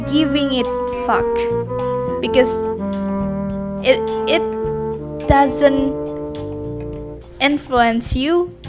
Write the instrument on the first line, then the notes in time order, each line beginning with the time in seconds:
bassoon
0.00 C#4
0.56 B3
1.10 A#3
1.66 B3
2.22 A3
2.76 G3
3.86 A3
4.97 D3